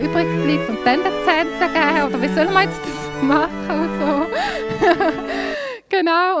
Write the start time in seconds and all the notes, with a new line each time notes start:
0.00 E3 E4 G#4 B4
0.37 C#5
0.65 B3 D4 F#4 D5
1.05 G#4
1.37 A3 C#4 A4 E5
1.75 G3
2.09 F#3 D4 F#5
2.45 E3
2.77 D3
3.13 B4
3.31 A4
3.48 G3 B4 E5
4.19 A3 A4
4.89 C#4
5.26 G4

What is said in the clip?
übrig bleibt und dann den Zehnten geben? Oder wie soll man jetzt das machen? Und so. genau.